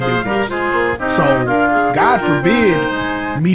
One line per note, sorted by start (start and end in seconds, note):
0.00 0.23 F3
0.00 0.23 G#4
0.00 0.24 C5
0.00 0.47 F5
0.24 0.48 G3
0.24 0.47 G4
0.24 0.49 A#4
0.47 0.72 G#3
0.47 0.96 F4
0.47 0.98 G#4
0.47 0.97 C5
0.72 0.96 A#3
0.98 1.47 C4
0.98 1.46 D#4
0.98 1.45 G4
0.98 1.47 D#5
1.45 1.95 D4
1.45 1.94 F4
1.45 1.70 A#4
1.45 1.95 F5
1.71 1.94 G#4
1.94 2.19 D#4
1.94 2.18 G4
1.94 2.43 A#4
1.94 2.92 G5
2.18 2.41 D4
2.18 2.43 F4
2.41 2.66 C4
2.41 3.39 D#4
2.41 3.39 C5
2.68 2.90 A#3
2.90 3.39 G#3
2.90 3.39 G#5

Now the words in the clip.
do this. So, God forbid me